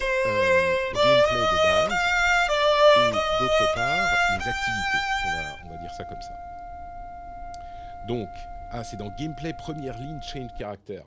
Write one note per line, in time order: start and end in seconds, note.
0.00 0.93 C5
0.95 1.25 D5
1.25 1.87 D#5
1.89 2.48 F5
2.48 3.11 D5
3.12 3.75 D#5
3.76 4.38 F5
4.39 5.62 G5
5.62 10.61 F5